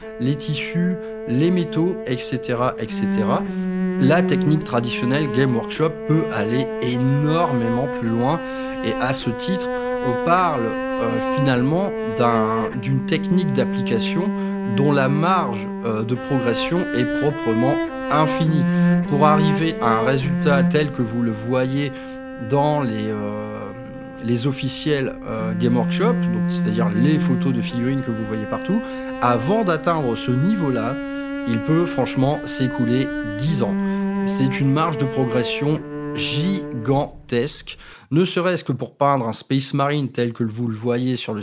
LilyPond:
\new Staff \with { instrumentName = "cello" } { \time 4/4 \tempo 4 = 52 a2~ a8 g8 fis4 | gis4 a4 b4 c'4 | b4 c'4 a4 g4~ | g2 c'8 d'8 e'8 c'8 |
f8 g8 a8 f8 c'2~ | c'2 f2 | c'2 cis'2 | d'4 g4 a4 d4 | }